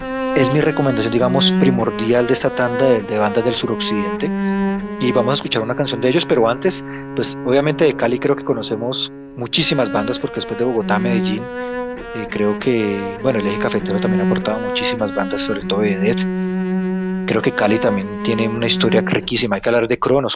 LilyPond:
\new Staff \with { instrumentName = "cello" } { \time 4/4 \tempo 4 = 100 c'4 cis'4 fis4 gis8 ais8 | b4 ais4 gis4 g4 | gis4 cis2.~ | cis1 |
cis'4 ais4 fis4 b4 | ais8 gis8 ais4 gis4 fis4 | b4 cis'4 fis2~ | fis4 b4 gis4 fis4 | }